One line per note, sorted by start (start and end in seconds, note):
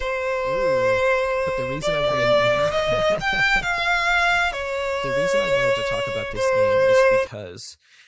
0.00 1.80 C5
1.82 2.71 D5
2.71 3.16 D#5
3.20 3.62 G5
3.62 4.52 F5
4.52 6.34 C#5
6.35 7.26 C5